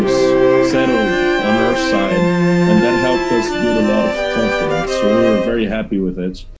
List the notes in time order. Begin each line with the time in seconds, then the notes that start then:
0.00 C3 G4 C5
0.07 E4
0.70 C4 C5 G5
1.06 D4 F4
1.40 E4 G4
1.75 C4 E4
2.08 F3 F4 A5
2.79 F4
3.13 E4
3.48 D4 D5
3.82 C4
4.13 B3 G4 G5
4.70 F5
4.85 C4 C5 D#5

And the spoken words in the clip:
was settled on our side and that helped us build a lot of confidence. So we were very happy with it.